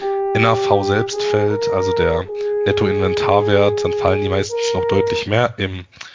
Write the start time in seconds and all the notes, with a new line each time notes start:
0.00 G4
1.11 G#4
1.49 A#4
2.25 G#4
4.49 A#4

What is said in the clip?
NAV selbst fällt, also der Nettoinventarwert, dann fallen die meistens noch deutlich mehr im,